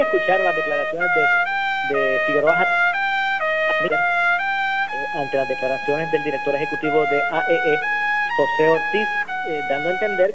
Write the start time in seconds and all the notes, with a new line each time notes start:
0.00 D#5
0.99 F5
1.45 G5
1.93 D#5
2.46 F5
2.93 G5
3.39 D#5
3.90 F5
4.38 G5
4.88 G#5
6.83 F5
7.33 F#5
7.82 G#5
8.29 A#5
8.75 G#5
9.27 F#5